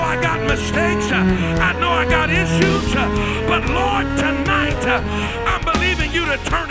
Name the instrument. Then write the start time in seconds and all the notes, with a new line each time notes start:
cello
0.00 B3
0.32 A3
0.58 G#3
1.11 F#3
1.40 E3
1.72 B3
2.25 E3
2.79 G#3
3.34 A3
3.65 B3
3.91 C#4
4.46 D4
4.73 B3
5.02 G#3
5.29 A#3